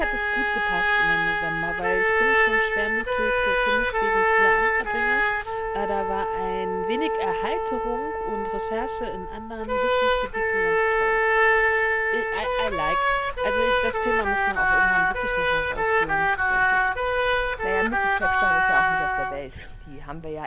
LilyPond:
\new Staff \with { instrumentName = "oboe" } { \time 4/4 \tempo 4 = 99 gis'2. a'4~ | a'4 b'4. a'4. | gis'4 a'2.~ | a'1 |
b'4 a'2.~ | a'8 b'8 cis''4 b'4 a'8 g'8 | fis'4 b'4 a'8 g'8 fis'4 | b'4 a'8 g'8 fis'2 | }